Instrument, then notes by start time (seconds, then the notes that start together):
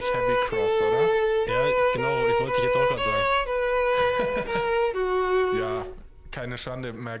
violin
0.00 B4
0.50 A4
1.47 B4
1.97 A#4
2.47 B4
2.97 C#5
3.46 B4
4.45 A#4
4.93 F#4